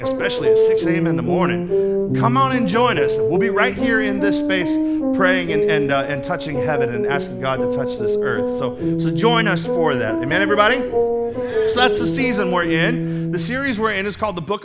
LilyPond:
\new Staff \with { instrumentName = "tuba" } { \time 4/4 \tempo 4 = 143 c'8 b8 a4 e4 f4 | g4 c4 c'8 b8 a4 | g4 c'4 d'4 dis'4 | c'4 gis4 cis'4. b8 |
ais8 gis8 fis4 b4 gis4 | b4 e2 b4 | e'8 dis'8 cis'8 b8 ais4 b8 a8 | gis8 e8 b4 e2 | }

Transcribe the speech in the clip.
especially at 6 a.m. in the morning, come on and join us. We'll be right here in this space praying and, and, uh, and touching heaven and asking God to touch this earth. So, so join us for that. Amen, everybody? Amen. So that's the season we're in. The series we're in is called the Book